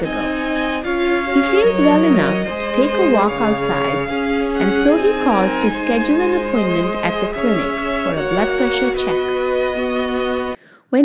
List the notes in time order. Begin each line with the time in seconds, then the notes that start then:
0.00 C4 D#4 D#5 G#5
0.83 C#4 F4 C#5 F5
1.26 F#4
1.43 G#4
1.63 F#3 A#4 D#5
2.44 G#3 G#4 C5
3.26 C#3 C#5 F5
4.08 C#4 G#4
4.54 F#5
4.88 C4 D#4 G#5
5.29 A#4
5.71 G#3 C5
6.53 G#4 D#5
7.33 C#4 C#5 E5
8.14 A#3 F#4 F#5
8.95 B3 B4 D#5
9.75 B3 F#4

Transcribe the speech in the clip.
ago. He feels well enough to take a walk outside, and so he calls to schedule an appointment at the clinic for a blood pressure check. When